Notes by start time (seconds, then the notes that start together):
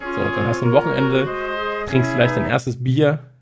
0.00 C#4 F4 G#4 C#5
0.32 C4
0.61 A#3 A#4
0.93 F#4
1.25 G#3 C5 D#5
1.56 G#4
1.86 C#4 E4 G#4 E5
2.20 B3 D#4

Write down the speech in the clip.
So, dann hast du ein Wochenende, trinkst vielleicht dein erstes Bier.